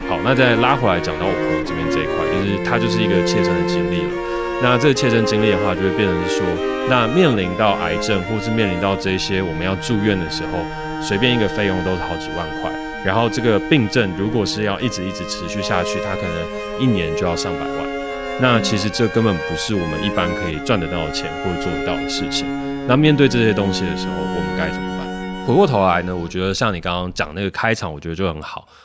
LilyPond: <<
  \new Staff \with { instrumentName = "violin" } { \time 4/4 \tempo 4 = 73 ais'4. c''8 cis''4 c''4~ | c''4 cis''4 c''4 ais'4 | dis''4 f''2 g''4~ | g''1~ |
g''2 dis''2~ | dis''4 f''2 g''4 | gis''8 fis''8 f''2. | fis''1 | }
  \new Staff \with { instrumentName = "violin" } { \time 4/4 f'4 fis'4 f'8 g'8 a'4~ | a'4 ais'4 gis'4 g'4~ | g'4 c''4 ais'2~ | ais'1~ |
ais'2 c''2~ | c''4 cis''2. | c''4 gis'2. | ais'1 | }
  \new Staff \with { instrumentName = "viola" } { \time 4/4 cis'4 dis'4 cis'8 dis'8 f'4~ | f'2 dis'2~ | dis'2 d'4 dis'4~ | dis'1~ |
dis'2. gis'4~ | gis'2. ais'4 | dis'4 cis'2.~ | cis'1 | }
  \new Staff \with { instrumentName = "cello" } { \time 4/4 ais4 dis4 ais,4 f4~ | f4 ais4 c'8 cis'8 dis'8 d'8 | c'8 ais8 gis4 ais4 dis4~ | dis2. dis'4~ |
dis'4 dis4 gis2~ | gis4 cis'4 c'4 ais4 | gis4 cis'2 cis4 | fis1 | }
>>